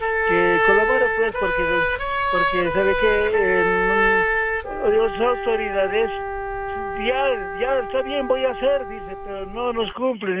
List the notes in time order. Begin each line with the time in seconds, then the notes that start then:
0.00 A4
1.33 B4
1.98 C#5
2.64 B4
3.32 A4
4.64 G4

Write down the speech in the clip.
que colabore pues porque, porque sabe que en, las autoridades ya, ya está bien, voy a hacer, dice, pero no nos cumplen.